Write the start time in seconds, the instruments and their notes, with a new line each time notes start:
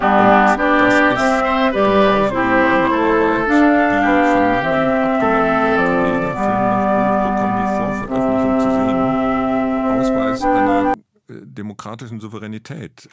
0.00 bassoon G3, clarinet B3, oboe D4, flute G4
0.55 bassoon B3, clarinet D4, oboe G4, flute D5
1.15 clarinet C4, bassoon C4, flute E5
1.43 oboe C5
1.71 bassoon G3, clarinet G4, oboe B4, flute D5
2.29 bassoon C4, clarinet E4, oboe G4, flute C5
2.90 bassoon A3, oboe A4
3.45 clarinet D4, bassoon D4, flute F5
4.01 bassoon B3, oboe G4
4.61 clarinet C4, bassoon C4, flute E5
5.19 bassoon A3, oboe A4
5.76 bassoon F3, flute D5
6.31 bassoon G3, clarinet B3, oboe G4
8.06 bassoon C3, clarinet C4, flute E5
9.81 bassoon C4
10.39 bassoon B3, clarinet D4, flute G5
10.67 flute F5
10.83 flute G5